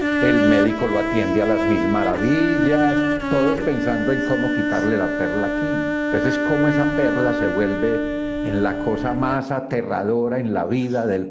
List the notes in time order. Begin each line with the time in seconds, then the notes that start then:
0.00 D4
0.67 E4
2.16 D4
3.20 C#4
3.60 D4